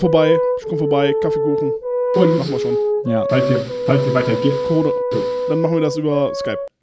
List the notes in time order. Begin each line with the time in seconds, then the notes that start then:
0.00 B4
0.62 A4
1.82 B4
2.44 G#4
3.04 C#5
3.66 B4
6.08 C#5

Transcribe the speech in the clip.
vorbei, ich komme vorbei, Kaffeekuchen, Und machen wir schon. Ja. falls ihr, falls ihr weiter geht. Corona, dann machen wir das über Skype.